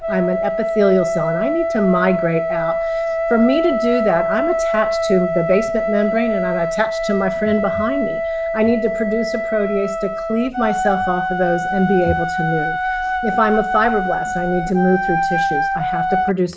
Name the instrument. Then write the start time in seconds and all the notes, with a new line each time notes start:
flute
0.00 E5
10.51 F#5
14.73 G5
15.78 F#5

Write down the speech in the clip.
I'm an epithelial cell, and I need to migrate out for me to do that, I'm attached to the basement membrane and I'm attached to my friend behind me. I need to produce a protease to cleave myself off of those and be able to move. If I'm a fibroblast and I need to move through tissues, I have to produce